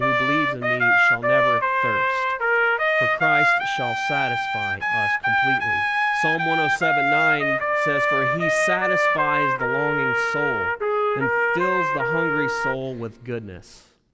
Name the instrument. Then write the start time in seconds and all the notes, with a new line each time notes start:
trumpet
0.00 D5
0.61 D#5
0.79 F5
1.22 D5
1.61 C5
2.39 A#4
2.78 D#5
3.20 F5
3.59 G5
4.80 G#5
5.22 G5
5.59 G#5
6.38 G5
6.80 F5
7.39 D#5
7.60 D5
8.39 D#5
8.80 D5
9.18 C5
9.59 A#4
10.80 G#4
11.20 A#4
11.59 C5
11.99 A#4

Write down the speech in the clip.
who believes in me shall never thirst. For Christ shall satisfy us completely. Psalm 107 9 says, For he satisfies the longing soul and fills the hungry soul with goodness.